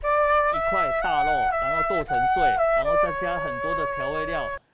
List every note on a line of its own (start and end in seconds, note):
0.02 0.52 D5
0.52 1.01 E5
1.01 1.51 F#5
1.51 2.03 E5
2.07 2.58 F#5
2.58 2.83 E5
2.83 3.06 D5
3.06 4.58 C#5